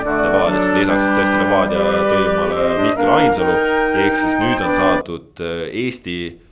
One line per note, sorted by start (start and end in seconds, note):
0.00 0.45 D3
0.00 0.45 A3
0.00 0.45 F#4
0.00 0.83 D5
0.45 0.86 F#3
0.45 1.70 D4
0.45 0.86 A4
0.86 2.53 G3
0.86 1.70 G4
0.86 1.67 B4
1.67 2.94 G4
1.67 2.55 B4
1.67 2.51 D5
2.53 2.74 C4
2.53 2.95 C5
2.53 2.96 D#5
2.76 2.97 D4
2.94 3.35 A#3
2.94 3.34 D4
2.94 4.39 A#4
2.94 3.38 F5
3.34 4.18 D#3
3.34 4.59 D#4
3.34 5.01 G5
4.20 4.62 D#4
4.39 4.60 C5
4.61 5.01 B3
4.61 5.01 D4
4.61 5.01 D5